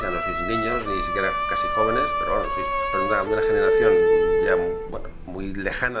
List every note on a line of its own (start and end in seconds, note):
0.00 0.81 E5
0.84 2.44 D5
2.44 3.25 C#5
3.25 4.88 A4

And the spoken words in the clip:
ya no sois niños, ni siquiera casi jóvenes, pero bueno, sois pero una, generación ya bueno, muy lejana